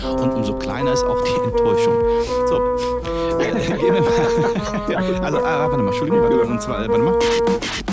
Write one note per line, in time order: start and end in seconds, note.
0.00 0.76 C3
0.78 1.51 B3
1.51 2.25 A#3
2.25 3.01 B3
3.01 3.77 E3
3.79 4.55 A#3
4.55 4.93 G#3
4.96 5.30 F#3
5.30 6.06 B3
6.08 6.46 A#3
6.47 6.85 G#3
6.86 7.59 A#3